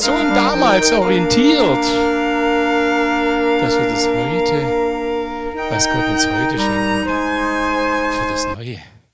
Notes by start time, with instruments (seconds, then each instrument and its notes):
0.00 bassoon G#3, clarinet D4, flute A#4, violin F5
0.28 bassoon G3
0.51 bassoon F3, clarinet D#4, violin G5
0.76 bassoon D#3
1.01 bassoon A#3, clarinet D4, violin F5
5.53 bassoon D#4, clarinet D#4, violin G5
6.56 bassoon G3, violin A#5
7.05 bassoon G#3, flute C5, violin G#5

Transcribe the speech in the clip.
so im Damals orientiert, dass wir das heute, was Gott uns heute schenken will, für das Neue,